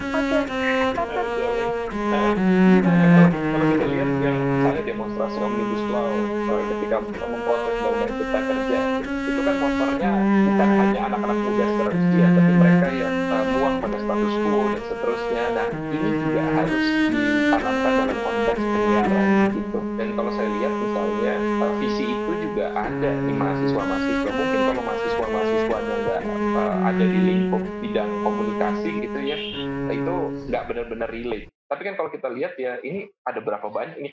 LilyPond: \new Staff \with { instrumentName = "cello" } { \time 4/4 \tempo 4 = 63 cis'8 c'8 ais4 gis8 fis8 f8 dis8 | cis4 gis2~ gis8 ais8~ | ais8 c'4 cis'4 g4 gis8~ | gis8 f4 c'4 gis4 ais8~ |
ais8 dis4 dis'8 d'8 c'8 ais8 gis8 | g8 gis2.~ gis8 | cis4 cis'8 c'8 ais8 a8 ais8 gis8 | fis4 gis2 cis4 | }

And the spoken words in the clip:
Oke. Okay. Gimana? Kan kalau kalau kita lihat yang saya demonstrasi omnibus law uh, ketika memprotes undang-undang cipta kerja, itu kan motornya bukan hanya anak-anak muda secara usia, tapi mereka yang uh, muak pada status quo dan seterusnya. Nah, ini juga harus ditanamkan dalam konteks penyiaran gitu. Dan kalau saya lihat misalnya uh, visi itu juga ada di mahasiswa-mahasiswa. Mungkin kalau mahasiswa-mahasiswanya nggak uh, ada di lingkup bidang komunikasi gitu ya, itu nggak benar-benar relate tapi kan kalau kita lihat ya, ini ada berapa banyak, ini